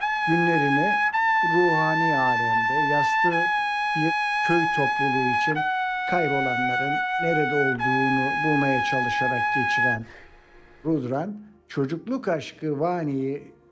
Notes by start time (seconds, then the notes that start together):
0.00 G#5
1.12 A5
3.31 G#5
5.55 F#5
7.78 G#5